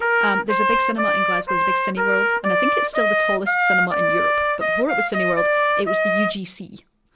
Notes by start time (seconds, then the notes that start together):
0.00 A#4
0.48 C5
0.96 D5
1.47 C5
1.96 A#4
2.43 D5
2.93 D#5
3.45 F5
3.90 D5
4.60 D#5
4.88 F5
5.13 D#5
5.35 D5
5.85 D#5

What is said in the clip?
Um, there's a big cinema in Glasgow, there's a big Cineworld, and I think it's still the tallest cinema in Europe. But before it was Cineworld, it was the UGC,